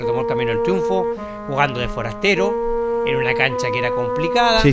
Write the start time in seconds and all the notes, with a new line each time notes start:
0.00 A#3
1.15 G#3
2.34 A#3
3.47 B3